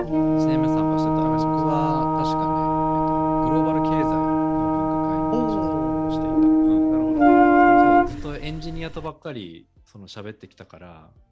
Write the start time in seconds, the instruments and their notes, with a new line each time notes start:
0.00 tuba D#3, saxophone D#4, violin A#4, flute G5
6.33 tuba D#4
7.14 tuba D4, flute F5
7.21 saxophone F4